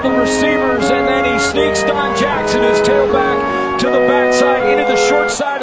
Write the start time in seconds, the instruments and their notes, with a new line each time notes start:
0.00 tuba C4, trombone D#4, horn G#4, trumpet D#5
0.79 trombone C#4, tuba C#4, trumpet F5
1.52 tuba G3, trombone A#3, horn A#4, trumpet D#5
1.95 trumpet C#5
2.30 tuba G#3, trombone D#4, horn G#4, trumpet B4
3.08 tuba A#3, trombone C#4, trumpet C#5
3.45 horn F#4
3.81 tuba B3, trombone B3, trumpet D#5
4.59 tuba G#3, horn G#4, trumpet F5